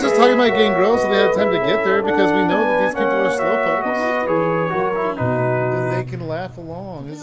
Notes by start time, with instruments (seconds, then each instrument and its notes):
0.00 tuba G#3, trombone G#4, horn B4, trumpet E5
0.47 tuba A#3, trombone F#4, horn C#5
0.91 tuba B3, horn B4, trumpet D#5
1.13 tuba A3
1.34 tuba G#3, trombone E4, trumpet E5
1.59 tuba C#4, horn A4
2.02 trombone D4, tuba D4, trumpet F#5
2.48 tuba B3, horn B4, trumpet G#5
2.92 tuba A#3, trombone C#4, horn C#5, trumpet F#5
3.37 trombone F#4, trumpet E5
3.82 tuba B3, horn B4, trumpet D#5
4.26 tuba E3, trombone G#4, trumpet C#5
4.69 tuba F#3, trombone F#4, horn A#4
4.94 trombone E4
5.16 tuba B2, trombone D#4, horn F#4, trumpet B4